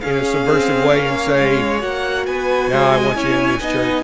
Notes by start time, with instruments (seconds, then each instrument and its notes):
0.00 viola C#4, cello C#4, violin G#4 F5
0.46 cello C4
0.91 cello A#3, violin C#5
1.40 cello G#3
1.79 cello A#3, viola F#4, violin F#5
2.26 cello B3, violin B4 G#5
2.69 cello G#3, violin C5
2.93 violin D#5
3.14 cello C#4, viola E4, violin C#5
3.60 cello B3, viola D#4, violin D#5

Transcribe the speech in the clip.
in a subversive way and say, now I want you in this church.